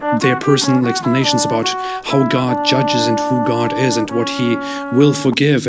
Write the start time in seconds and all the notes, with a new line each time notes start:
0.01 D4
0.21 F#4
0.41 G4
0.62 C#4
0.83 F#4
1.03 E4
1.22 D4
1.62 F#4
2.08 E4
2.46 D4
4.08 C#4